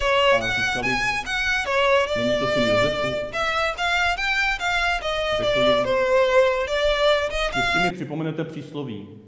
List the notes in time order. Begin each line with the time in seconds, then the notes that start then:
0.00 C#5
0.41 F#5
0.82 G#5
1.26 F#5
1.65 C#5
2.06 D5
3.32 E5
3.77 F5
4.17 G5
4.59 F5
5.01 D#5
5.42 D5
5.84 C5
6.67 D5
7.30 D#5
7.52 F5